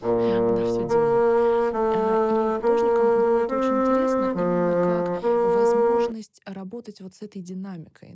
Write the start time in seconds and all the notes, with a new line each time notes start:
0.02 A#2
0.88 A#3
1.72 A3
2.61 A#3
3.47 C4
4.34 F3
5.21 A#3